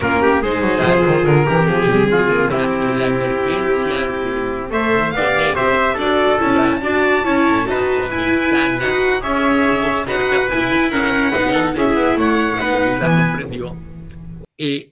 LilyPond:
<<
  \new Staff \with { instrumentName = "violin" } { \time 4/4 \tempo 4 = 143 ais'4 c''2 ais'4 | gis'2 g'2~ | g'2.~ g'16 e''8.~ | e''16 f''4 e''4 d''4 a''8.~ |
a''2.~ a''16 gis''8.~ | gis''4 fis''4 e''2 | fis''4 gis''4 fis''2 | e''4 fis''2 gis''4 | }
  \new Staff \with { instrumentName = "trumpet" } { \time 4/4 f'8 g'8 gis'2~ gis'8 g'8~ | g'4 f'4 e'2~ | e'2.~ e'16 c''8.~ | c''16 d''4 c''4 a'4.~ a'16~ |
a'16 d''4 cis''4 b'4.~ b'16~ | b'2 cis''2 | b'2 ais'4 b'8 a'8 | gis'4 cis''4 b'2 | }
  \new Staff \with { instrumentName = "viola" } { \time 4/4 cis'4 dis'4 f'4. g'16 c'16~ | c'1~ | c'2.~ c'16 a'8.~ | a'16 g'2 fis'4 e'8.~ |
e'16 fis'4 e'4 fis'4 e'8.~ | e'4 fis'4 gis'2 | fis'4 e'4 cis'4 dis'4 | e'2 dis'4 b4 | }
  \new Staff \with { instrumentName = "double bass" } { \time 4/4 ais4 gis8 fis8 f8 dis8 d8 e8 | f8 g8 gis8 ais8 c'2~ | c'2.~ c'16 a8.~ | a16 b4 c'4 d'4 cis'8.~ |
cis'16 d'4 cis'4 dis'4 e'8.~ | e'4 dis'4 cis'2 | dis'4 e'2 b4 | cis'8 b8 a4 b4 e4 | }
>>